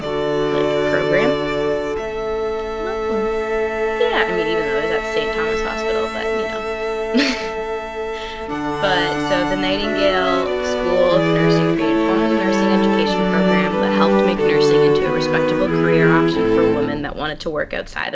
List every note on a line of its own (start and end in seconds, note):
0.00 1.96 D3
0.00 1.97 F#4
0.00 11.09 A4
0.00 1.96 D5
1.97 8.50 A3
1.97 8.48 C#4
1.97 8.49 E5
8.48 9.79 D3
8.48 9.79 D4
8.48 9.80 F#5
9.79 10.12 D4
9.79 11.10 F#4
9.79 10.45 E5
10.15 10.45 C#4
10.45 11.11 B3
10.45 11.75 D5
11.09 11.76 E3
11.09 13.03 E4
11.09 11.74 G#4
11.77 12.42 A3
11.77 14.04 A4
11.77 13.05 C#5
12.42 13.07 G3
13.03 13.71 F#3
13.03 14.99 D4
13.03 13.70 D5
13.71 14.36 G3
13.71 14.36 B4
14.04 14.37 G4
14.36 15.02 D3
14.36 15.63 F#4
14.36 15.02 A4
15.02 15.67 D#3
15.02 16.32 B3
15.02 15.68 B4
15.63 16.32 E3
15.63 16.94 E4
15.63 16.33 G#4
16.32 17.00 A2
16.32 16.97 C4
16.32 16.98 A4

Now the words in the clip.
like program. Lovely. Yeah, I mean, even though it was at St. Thomas Hospital, but you know. but so the Nightingale School of Nursing created formal nursing education program that helped make nursing into a respectable career option for women that wanted to work outside